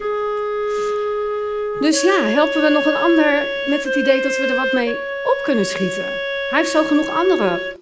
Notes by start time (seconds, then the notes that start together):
0.00 G#4
1.91 C#5
3.85 C5
4.85 C#5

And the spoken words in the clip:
Dus ja, helpen we nog een ander met het idee dat we er wat mee op kunnen schieten. Hij heeft zo genoeg anderen